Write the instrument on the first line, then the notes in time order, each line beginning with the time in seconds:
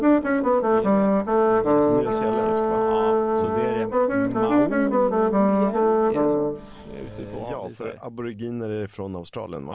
bassoon
0.00 D4
0.23 C#4
0.43 B3
0.61 A3
0.83 G3
1.25 A3
1.63 D3
2.04 A3
3.91 B3
4.07 C#4
4.34 A3
4.48 D4
4.69 C#4
4.90 B3
5.10 A3
5.31 G3
5.72 A3
6.12 D3